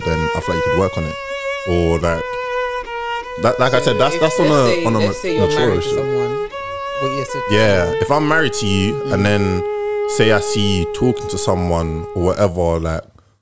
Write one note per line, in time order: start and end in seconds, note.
0.00 0.41 A#4
0.42 0.80 B4
0.80 2.02 C#5
2.02 2.83 B4
2.85 3.23 A#4
3.23 5.26 B4
5.27 5.67 A4
5.68 6.49 G#4
6.50 7.28 C#5
7.28 7.68 B4
7.71 8.11 A4
8.11 12.36 G#4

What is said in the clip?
then I feel like you could work on it. Or like that like I said, that's if- that's on a say, on a let's say you're mature married to someone. What you said? Yeah, if I'm married to you Mm. and then say I see you talking to someone or whatever, like